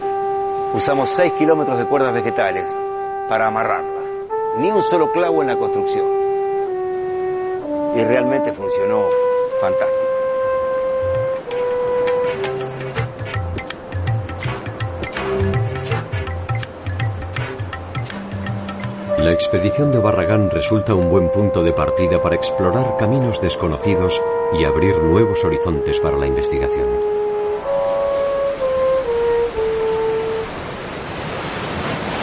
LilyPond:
\new Staff \with { instrumentName = "horn" } { \time 4/4 \tempo 4 = 63 g'1~ | g'8 a'4 g'4. fis'4 | d'4 b'4 c''2 | b'4 c''2.~ |
c''1 | d''2 c''2~ | c''4 ais'2 gis'4~ | gis'4 cis''4 c''8 ais'8 a'4 | }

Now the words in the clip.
Usamos 6 kilómetros de cuerdas vegetales para amarrarla. Ni un solo clavo en la construcción. Y realmente funcionó fantástico. La expedición de Barragán resulta un buen punto de partida para explorar caminos desconocidos y abrir nuevos horizontes para la investigación.